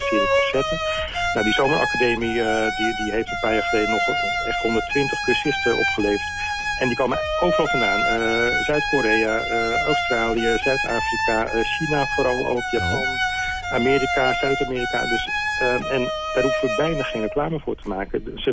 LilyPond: \new Staff \with { instrumentName = "violin" } { \time 4/4 \tempo 4 = 110 cis''4 dis''4 f''8 fis''8 gis''4 | fis''2 f''2~ | f''4 gis''4 g''4 gis''4~ | gis''4 dis''4 f''4 fis''4 |
gis''4 f''2 fis''8 gis''8 | a''4 gis''2 fis''4~ | fis''4 f''2 fis''4 | gis''4 dis''2. | }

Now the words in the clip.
serie concerten. Nou, die zomeracademie die, die heeft een paar jaar geleden nog echt 120 cursisten opgeleverd. En die komen overal vandaan. Zuid-Korea, Australië, Zuid-Afrika, China vooral ook, Japan, oh. Amerika, Zuid-Amerika. Dus, ehm, en daar hoeven we bijna geen reclame voor te maken. Ze